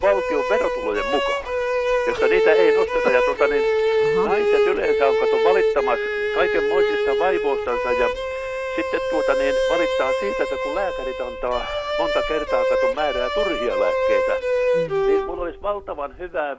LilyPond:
\new Staff \with { instrumentName = "violin" } { \time 4/4 \tempo 4 = 125 b'2 cis''4 b'4~ | b'8 a'4. b'4 a'4~ | a'4 gis'4 a'2 | gis'1 |
b'4 c''2.~ | c''1 | d''2 c''4 d''4~ | d''8 c''4. b'4 g'4 | }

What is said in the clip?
valtion verotulojen mukaan jotta niitä ei nosteta. Ja tuota, niin, Aha. naiset yleensä on kato valittamassa kaikenmoisista vaivoistansa ja sitten tuota niin valittaa siitä, että kun lääkärit antaa monta kertaa katon määrää turhia lääkkeitä, mm. niin mulla olisi valtavan hyvää